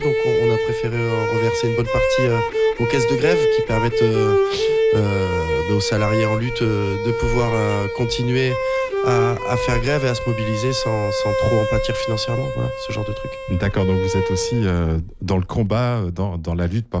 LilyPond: \new Staff \with { instrumentName = "violin" } { \time 4/4 \tempo 4 = 131 a'2 ais'2 | c''4 ais'8 a'8 ais'4 a'4 | ais'8 a'8 g'4 a'4 ais'4~ | ais'4 c''4 ais'2~ |
ais'2~ ais'8 c''4 g'8~ | g'8 b'4 c''2~ c''8~ | c''1~ | c''2 ais'2 | }